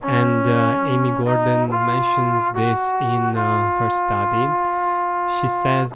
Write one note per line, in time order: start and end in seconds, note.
0.02 1.26 C#4
1.26 1.68 D#4
1.71 2.54 F4
2.54 3.35 F#4
3.35 5.88 F4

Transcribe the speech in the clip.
and uh, Amy Gordon mentions this in uh, her study. She says